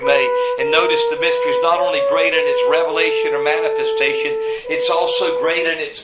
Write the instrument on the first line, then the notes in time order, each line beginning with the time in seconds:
horn
0.01 B4
0.57 A#4
1.15 B4
1.73 C#5
2.31 B4
2.88 A4
4.64 B4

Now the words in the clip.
may, and notice the mystery is not only great in its revelation or manifestation, it's also great in its